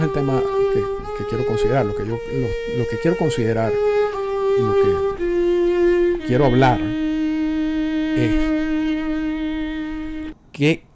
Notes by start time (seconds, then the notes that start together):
0.00 G4
1.03 G#4
2.09 A#4
3.64 G#4
4.12 G4
5.18 F4
6.19 D#4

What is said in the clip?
es el tema que, quiero considerar. Lo que, yo, lo, que quiero considerar y lo que quiero hablar es que,